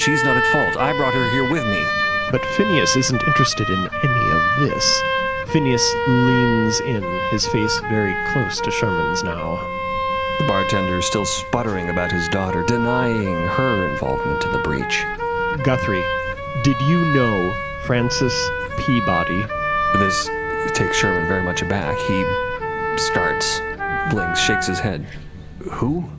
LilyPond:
\new Staff \with { instrumentName = "oboe" } { \time 4/4 \tempo 4 = 77 a'4 b'4 d''4 c''4 | d''8 dis''8 d''4 c''4 ais'4~ | ais'4 c''8 ais'8 gis'4 ais'4 | c''2. gis'4 |
ais'4 c''4 ais'4 gis'8 ais'8 | c''4 cis''2 b'4 | cis''4 d''4 a'2 | b'4 a'4. g'8 fis'4 | }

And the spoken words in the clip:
She's not at fault. I brought her here with me. But Phineas isn't interested in any of this. Phineas leans in, his face very close to Sherman's now. The bartender still sputtering about his daughter, denying her involvement in the breach. Guthrie, did you know Francis Peabody? This takes Sherman very much aback. He starts, blinks, shakes his head. Who?